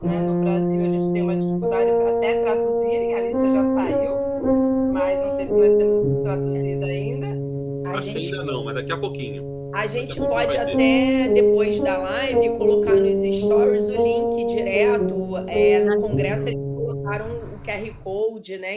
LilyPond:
\new Staff \with { instrumentName = "tuba" } { \time 4/4 \tempo 4 = 112 f2. ais4~ | ais2~ ais16 c'4 cis'8.~ | cis'16 c'4 cis'4 gis4 cis8.~ | cis1~ |
cis2. cis'4 | c'4 gis4 cis'4 ais8 gis8 | g4 gis4 ais4. gis8 | fis4 gis4 cis2 | }